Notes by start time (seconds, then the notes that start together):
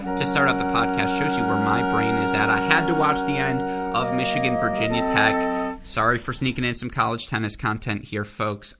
0.00 F#3 C#4 A#4 F#5
3.99 A#3 D#5
4.89 C4 A4